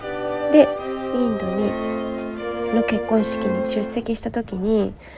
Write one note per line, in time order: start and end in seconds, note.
0.00 0.78 B3
0.00 0.80 D4
0.00 1.58 G4
0.00 0.78 D5
0.78 1.57 C4
0.78 2.37 C4
0.78 2.36 D#5
1.59 2.38 A3
1.59 3.96 F4
2.36 3.16 A#3
2.36 3.17 A#3
2.36 3.15 D5
3.16 3.97 A3
3.16 3.96 C4
3.16 3.95 C5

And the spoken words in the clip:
でインドにの結婚式に出席した時に